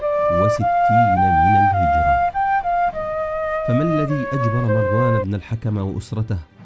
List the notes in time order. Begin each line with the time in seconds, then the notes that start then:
0.00 D5
0.59 F5
1.15 G5
1.72 F5
2.33 G5
2.62 F5
2.92 D#5
4.08 C#5
4.67 C5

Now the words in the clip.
وستين من الهجرة. فما الذي أجبر مروان بن الحكم وأسرته